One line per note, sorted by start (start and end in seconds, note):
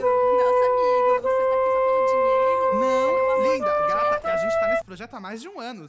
0.00 1.20 B4
1.23 3.59 C5
3.59 4.19 D5
4.23 4.82 E5